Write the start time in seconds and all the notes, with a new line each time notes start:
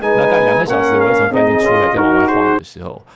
0.00 G#3 D#4 B4 G#5
0.64 A#3 C#4 A#4 F#5
1.00 F5
1.29 C4 D#4 G#4 D#5
1.61 C#4 F4
1.95 D#4 F#4 A#4
2.27 G#4 C5